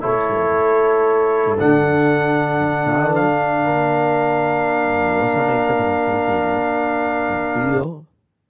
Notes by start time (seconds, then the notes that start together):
0.00 A3 E4 A4 C#5
1.58 D3 D4 F#5
3.15 F5
3.64 A#3 A#4